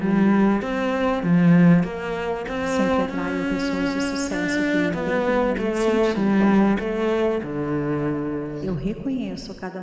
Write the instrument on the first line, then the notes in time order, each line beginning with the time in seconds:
cello
0.00 G3
0.61 C4
1.23 F3
1.83 A#3
2.48 C4
3.08 C#4
4.30 D4
4.93 B3
5.58 A3
6.15 G3
6.79 A3
7.43 D3